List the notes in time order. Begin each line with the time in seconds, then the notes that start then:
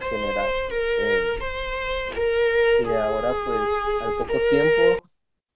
0.01 C5
0.70 A#4
1.40 C5
2.16 A#4
2.84 G#4
4.29 A#4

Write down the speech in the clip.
generar. Eh, y ahora pues al poco tiempo